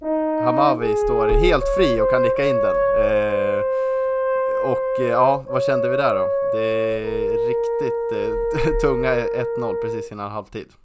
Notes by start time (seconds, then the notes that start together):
0.01 D#4
0.78 G#4
1.58 C#5
1.97 C5
2.35 C#5
3.10 C5
5.46 C#5
7.03 A#4